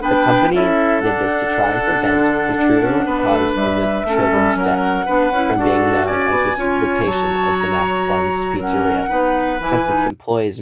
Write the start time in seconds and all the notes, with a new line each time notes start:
0.00 B3 D4 B4 G5
0.53 C#4 E4 A4 E5
1.00 D4 F#5
2.06 D3
2.56 D4
2.81 C#4
3.05 B3 B4
3.27 A3
3.55 G3 E5
4.04 A3 C#4 A4
4.31 G3
4.55 F#3 A#4 F#5
5.05 B3 D4 B4
5.30 C#4 E4
5.55 D4 F#4 A4
6.05 C#4 D5 G#5
6.30 B3
6.56 C#4 F4 C#5
7.04 F#3 F#4 A5
7.58 A#5
8.59 C#4 A#4 F#5
9.08 B3 D#4 B4
9.60 E3 E4 G#5
9.85 D#4